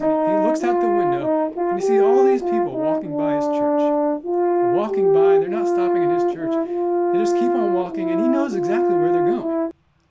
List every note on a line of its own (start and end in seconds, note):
0.00 0.60 D#4
0.60 1.20 F4
1.20 1.50 D#4
1.55 1.79 F4
1.79 2.39 G4
2.40 2.70 F4
2.72 3.02 D#4
3.03 4.23 D4
4.23 4.84 F4
4.86 5.45 G4
5.45 6.36 F4
6.37 6.66 E4
6.66 7.87 F4
7.88 8.49 E4
8.50 9.39 F4
9.39 9.70 E4